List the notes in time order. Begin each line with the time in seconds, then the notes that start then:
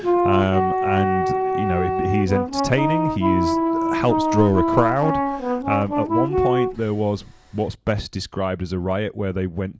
0.00 F4
0.47 F#4
2.26 B3
2.48 C#4
2.73 D#4
3.17 E4
4.06 D#4
4.50 E4
4.95 C#4
5.40 B3
5.61 C#4
5.87 D4
6.06 E4
6.28 F#4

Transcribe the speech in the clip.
Um, and, you know, he- he's entertaining. He is helps draw a crowd. Um, at one point, there was what's best described as a riot where they went